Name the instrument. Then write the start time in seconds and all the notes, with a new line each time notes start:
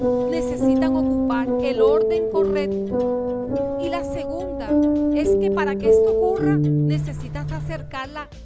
tuba
0.00 B3
0.59 C4
1.46 B3
1.75 A3
2.32 G3
2.90 B3
3.50 C#4
4.67 D4
5.23 G3
5.83 A3
6.38 D3